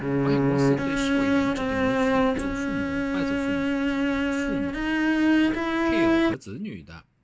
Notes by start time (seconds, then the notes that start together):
0.00 C#3
0.78 C#4
1.56 C4
2.38 C#4
4.73 D#4
5.54 E4